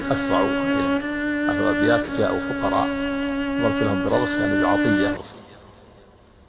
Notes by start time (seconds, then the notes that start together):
0.00 C#4
1.00 D4
2.06 C#4
4.11 D4